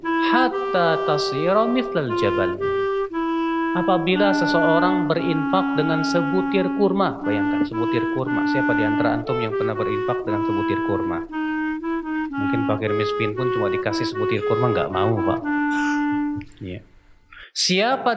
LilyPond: \new Staff \with { instrumentName = "clarinet" } { \time 4/4 \tempo 4 = 117 e'4 g'2. | f'4 g'4 e'2 | d'2 cis'2~ | cis'2 d'4 e'4 |
d'2 a'8 g'8 fis'4 | e'2 dis'4 e'8 dis'8 | cis'4 gis'4 fis'4 e'8 fis'8 | gis'4 fis'8 e'8 d'2 | }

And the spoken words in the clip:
hatta tasira mithlal jabal. Apabila seseorang berinfak dengan sebutir kurma, bayangkan sebutir kurma. Siapa di antara antum yang pernah berinfak dengan sebutir kurma? Mungkin fakir miskin pun cuma dikasih sebutir kurma nggak mau, Pak. Ya. Siapa